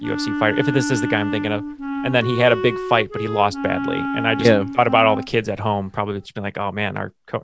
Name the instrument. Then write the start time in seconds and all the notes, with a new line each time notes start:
clarinet
0.00 D4
1.76 C#4
2.17 F#4
3.08 G#4
3.49 C#4
4.82 C4